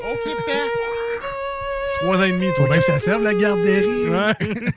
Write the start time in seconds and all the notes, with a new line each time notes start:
0.00 A#4
1.20 C#5
2.39 C5
3.00 G#4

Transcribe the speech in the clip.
OK, père. Trois ans et demi, Faut toi. bien que ça serve la garderie. Ouais.